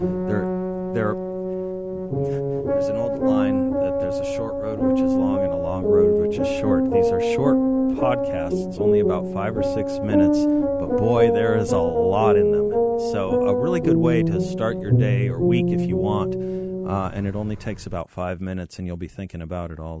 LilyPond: \new Staff \with { instrumentName = "tuba" } { \time 4/4 \tempo 4 = 113 fis1 | cis4 cis'4 c'4 cis'4~ | cis'4 c'4 cis'4 gis4 | cis'8 c'8 ais4 c'4 cis'4 |
fis8 gis8 fis4 cis'4 d'4 | cis'8 b8 ais4 b8 ais8 gis4 | ais4 b4 e4 fis4 | b,4 f4 fis2 | }